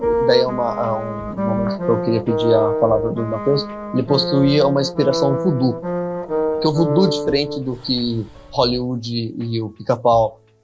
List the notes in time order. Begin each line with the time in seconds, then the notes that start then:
0.00 A#3
0.47 G#3
1.35 G3
1.77 F3
2.26 D#3
3.14 G#3
4.06 F3
4.94 E3
5.81 F3
6.27 D#3
6.72 D3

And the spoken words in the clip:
daí é uma, é um momento que eu queria pedir a palavra do Matheus, ele possuía uma inspiração voodoo. Porque o voodoo, diferente do que Hollywood e o pica-pau